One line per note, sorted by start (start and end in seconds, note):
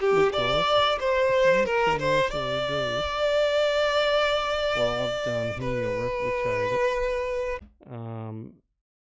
0.00 0.32 G4
0.32 0.98 D5
1.00 1.65 C5
1.65 1.98 A#4
1.99 2.30 C5
2.30 5.60 D5
5.61 7.59 B4